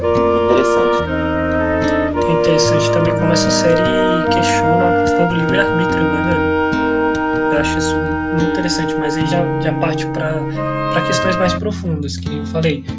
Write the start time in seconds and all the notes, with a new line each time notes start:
0.00 A#3 F4 A#4 D5
1.04 C4 D#4 D#5
1.58 A4
2.12 A#3 F4 A#4 D5
2.69 G#3
3.15 G3 D#4 D#5
3.70 D#3
4.21 A#3 F5
4.74 D4
5.28 D#3 D#4 G5
10.53 G#3 C5 D#5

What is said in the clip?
interessante. É interessante também como essa série questiona a questão do livre-arbítrio, né, velho? Eu acho isso muito interessante, mas aí já, já parte para para questões mais profundas, que eu falei.